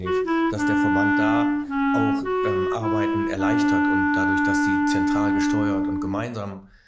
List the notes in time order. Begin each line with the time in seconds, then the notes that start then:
0.03 F#4
0.24 E4
0.55 D4
1.66 C#4
2.22 F#4
2.79 E4
3.35 D4